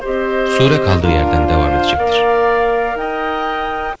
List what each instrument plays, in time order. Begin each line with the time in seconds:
0.00 bassoon C4, clarinet G4, oboe C5, flute D#5
1.01 bassoon D4, clarinet F4, oboe A#4, flute F5
1.47 oboe C5
1.96 bassoon A#3, clarinet A#4, oboe D5
2.94 bassoon D#4, oboe D#5, flute G5